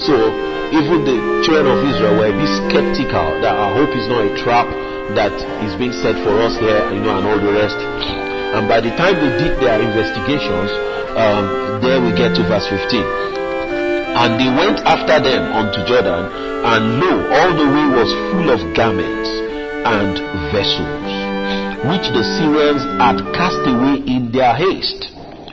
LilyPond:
<<
  \new Staff \with { instrumentName = "oboe" } { \time 4/4 \tempo 4 = 80 c''4. d''8 dis''4 d''8 c''8~ | c''2.~ c''8. f''16~ | f''16 dis''8 d''8 dis''8 f''4 g''4 gis''16~ | gis''8. g''4 f''4 e''4 f''16~ |
f''8. g''8 d''8 g''2 f''16~ | f''4.~ f''16 e''4 d''4~ d''16~ | d''8. cis''4~ cis''16 fis''2 | g''4 fis''4 e''4 d''4 | }
  \new Staff \with { instrumentName = "horn" } { \time 4/4 g'4 gis'4 c''8 d''8 b'4 | g'2.~ g'8. f'16~ | f'4.~ f'16 ais'8 gis'8 g'4 c''16~ | c''1~ |
c''8. b'4 c''8 d''8 e''4~ e''16~ | e''8. d''4 a'2 b'16~ | b'8. a'2.~ a'16 | b'4 a'4. g'8 fis'4 | }
  \new Staff \with { instrumentName = "viola" } { \time 4/4 dis'4. f'8 g'8 gis'8 d'8 f'8 | dis'2.~ dis'16 d'8 c'16~ | c'8. ais8 c'8 d'2 dis'16~ | dis'16 f'8 g'8 e'16 g'16 gis'4 g'4 a'16~ |
a'8. g'4. f'8 e'8 d'8 c'16~ | c'8. g'2~ g'8 f'8.~ | f'16 e'4.~ e'16 d'2~ | d'2 cis'4 a4 | }
  \new Staff \with { instrumentName = "cello" } { \time 4/4 c'8 ais8 gis4 g8 f8 g4 | c2~ c8. c'8 ais8 a16~ | a8. ais4 ais,4 b4 c'16~ | c'16 d'8 dis'8 c'8 gis8 ais8 c'4 f16~ |
f8. f'4 e'8 d'8 c'8 b8 a16~ | a8. b4 cis'4 d'4 gis16~ | gis8. a4~ a16 d'4 d4 | g4 a8 g8 a8 g,8 d4 | }
>>